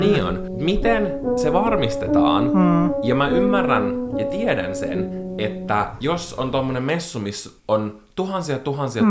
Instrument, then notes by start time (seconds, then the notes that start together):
tuba
0.00 F#3
0.81 C#4
1.24 B3
1.65 C#4
2.07 D4
2.86 C#4
3.28 B3
4.11 C#4
4.93 F#3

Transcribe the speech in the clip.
Niin on. Miten se varmistetaan? Mm. Ja mä ymmärrän ja tiedän sen, että jos on tuommoinen messu, missä on tuhansia, tuhansia, mm.